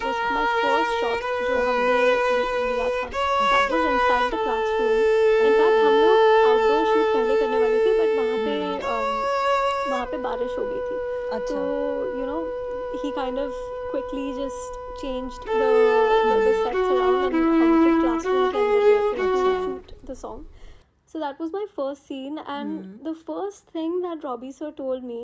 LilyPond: \new Staff \with { instrumentName = "violin" } { \time 4/4 \tempo 4 = 97 ais'2 b'2~ | b'4 cis''4 b'4 a'4~ | a'1~ | a'2~ a'16 cis''4.~ cis''16~ |
cis''16 b'2.~ b'8.~ | b'1~ | b'4 a'2 fis'4 | e'4. fis'8 gis'4 fis'4 | }